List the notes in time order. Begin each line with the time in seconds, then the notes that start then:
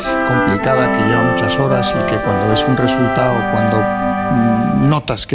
0.00 C4 E4 G4 E5
0.29 B3 D4
0.57 A3 C4 A4
0.81 G3
1.12 F3 D5
1.66 G3 B3 G4
1.91 F3 A3
2.21 E3 B3
2.47 D3
2.75 C3 C4 E5
3.29 G3 B3 D5